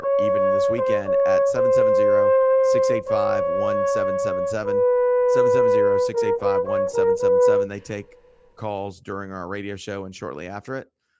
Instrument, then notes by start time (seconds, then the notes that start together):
horn
0.00 C#5
0.77 C5
1.05 C#5
1.54 C5
3.06 C#5
4.63 B4
6.14 A#4
6.41 B4
6.65 C#5
6.93 A#4
7.19 B4